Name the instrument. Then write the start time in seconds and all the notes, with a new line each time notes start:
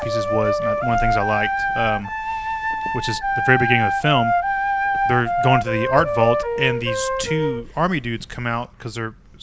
flute
0.00 D5
0.81 F5
1.19 G5
2.03 A5
3.21 G5
4.02 F5
4.41 G5
5.24 F5
5.65 C5
6.03 D5
6.42 A#4
6.85 C5
7.25 A#4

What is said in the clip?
pieces was and one of the things I liked, um, which is the very beginning of the film, they're going to the art vault, and these two army dudes come out because they're